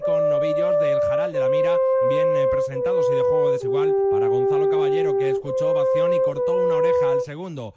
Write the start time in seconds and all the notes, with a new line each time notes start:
0.00 D5
1.33 C5
2.71 B4
3.60 G4
5.44 C5
6.34 B4